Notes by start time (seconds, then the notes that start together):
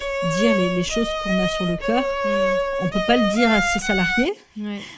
0.00 C#5
0.89 D#5
1.81 C#5
2.91 D#5
3.36 F5
3.81 F#5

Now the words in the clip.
dire les, choses qu'on a sur le cœur. On hmm. On peut pas le dire à ses salariés, ouais.